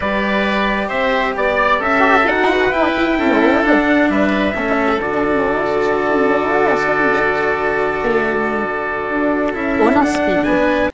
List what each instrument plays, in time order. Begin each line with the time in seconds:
0.00 bassoon G3, cello G4, oboe B4, trumpet D5
0.88 bassoon C4, oboe C5, trumpet E5
1.36 bassoon B3, trumpet D5, oboe D5
1.78 bassoon C#4, oboe A4, trumpet E5
2.26 bassoon D#4, cello F#4, trumpet F#5
2.51 oboe B4
2.71 bassoon E4, cello E4, trumpet G5
3.18 bassoon C#4, oboe A4
3.61 cello D4, bassoon D4, trumpet F#5
4.09 bassoon G3, oboe B4, trumpet E5
4.54 bassoon A3, cello C#4, oboe A4
4.99 bassoon D3, cello F#4, trumpet D5
9.09 bassoon D4
9.54 bassoon C#4, cello E4, trumpet E5
10.00 bassoon D4, cello D4, trumpet F#5
10.44 bassoon B3, oboe B4, trumpet G#5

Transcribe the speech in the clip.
Så, så er det andet ord, det er noget. Og på en eller anden måde, så synes jeg, noget er sådan lidt øhm, underspillet.